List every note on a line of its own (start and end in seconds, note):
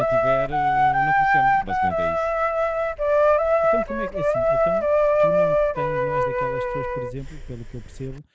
0.00 0.47 E5
0.50 0.93 F#5
0.93 1.63 G5
1.67 1.89 F#5
1.89 2.95 E5
2.98 3.37 D5
3.37 3.84 E5
3.87 4.10 C#5
4.14 4.34 D5
4.34 4.81 E5
4.81 5.74 D5
5.74 7.15 B4